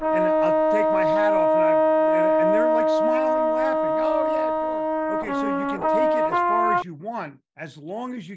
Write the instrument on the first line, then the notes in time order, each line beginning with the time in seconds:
trombone
0.00 D#4
5.26 C#4
5.82 D#4
6.31 F4